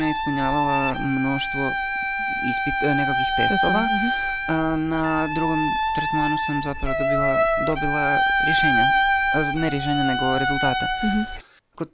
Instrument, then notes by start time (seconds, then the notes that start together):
violin
0.00 A5
0.93 G5
5.03 A5
6.85 E5
7.75 G5
9.55 F#5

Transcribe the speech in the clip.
ja ispunjavala mnoštvo ispit, e, nekakvih testova. E, Na drugom tretmanu sam zapravo dobila, dobila rješenja. E, Ne rješenja, nego rezultate. Kod